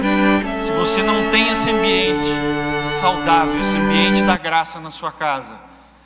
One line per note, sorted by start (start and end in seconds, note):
0.00 0.41 G3
0.00 0.41 D4
0.00 0.41 B4
0.00 0.43 G5
0.41 2.04 A3
0.41 2.04 C#4
0.41 3.55 A4
0.41 2.03 E5
2.03 3.56 D3
2.03 4.36 D4
2.03 3.55 F#5
3.55 4.36 G3
3.55 4.36 B4
3.55 4.36 G5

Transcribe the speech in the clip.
se você não tem esse ambiente saudável, esse ambiente da graça na sua casa,